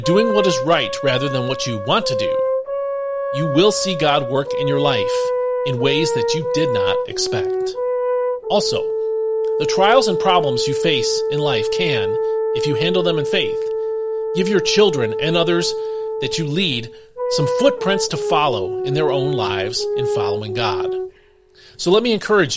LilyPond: \new Staff \with { instrumentName = "horn" } { \time 4/4 \tempo 4 = 91 c''4 cis''2 c''4 | cis''2~ cis''8. b'4~ b'16~ | b'8. ais'4 b'4 fis'4 b'16~ | b'8. a'2.~ a'16~ |
a'1~ | a'1~ | a'2 b'4 a'8 gis'8 | fis'2 gis'4 fis'4 | }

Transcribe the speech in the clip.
doing what is right rather than what you want to do, you will see God work in your life in ways that you did not expect. Also, the trials and problems you face in life can, if you handle them in faith, give your children and others that you lead some footprints to follow in their own lives in following God. So let me encourage